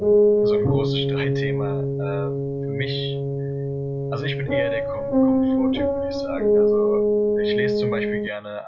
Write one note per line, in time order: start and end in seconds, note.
0.00 0.64 G#3
0.64 4.47 C#3
4.48 5.11 C#4
5.11 5.74 C4
5.76 6.38 C#4
6.38 8.27 G#3